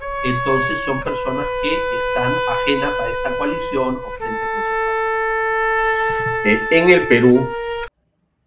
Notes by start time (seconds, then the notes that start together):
0.00 C#5
1.05 B4
4.20 A4
7.33 A#4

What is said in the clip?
entonces son personas que están ajenas a esta coalición o frente conservador. Eh, en el Perú,